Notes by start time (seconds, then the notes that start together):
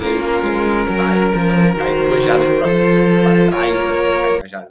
0.00 A#3 C#4 F4 A#4
0.42 G#3
0.87 F#3 A#4
1.35 F3
1.75 D#3 F#4 C5
2.63 F3 F4 A4
3.51 A#3 A#4 C#5